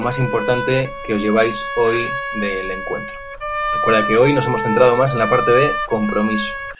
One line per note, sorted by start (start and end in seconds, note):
0.00 0.83 B4
0.83 3.37 C#5
3.40 4.19 D5
4.19 5.04 A4
5.05 5.88 D5
5.88 6.73 C#5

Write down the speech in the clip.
más importante que os lleváis hoy del encuentro. Recuerda que hoy nos hemos centrado más en la parte de compromiso